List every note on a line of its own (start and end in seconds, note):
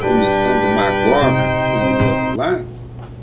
0.00 1.19 G3
0.00 1.20 D4
0.00 1.19 B4
0.00 2.35 G5
1.20 1.79 C3
1.20 2.36 D#4
1.20 2.36 C5
1.80 2.36 C4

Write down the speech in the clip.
comissão do McGovern com o outro lá,